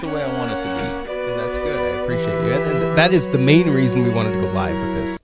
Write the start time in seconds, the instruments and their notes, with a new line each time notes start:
0.00 cello A#3, viola C#4, violin C#5
0.06 violin F#5
1.06 cello B3, viola F#4, violin B4 D5
2.08 cello E3, viola G4, violin E5
3.13 cello F#3, viola F#4, violin C#5
4.17 violin A#4
4.67 viola E4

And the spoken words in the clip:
the way I want it to be. and that's good. I appreciate you, and, and th- that is the main reason we wanted to go live with this.